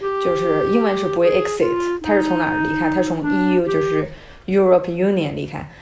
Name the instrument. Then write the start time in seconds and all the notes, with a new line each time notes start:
clarinet
0.00 G4
1.20 G#4
1.59 F4
2.01 D#4
3.19 D4
3.64 G4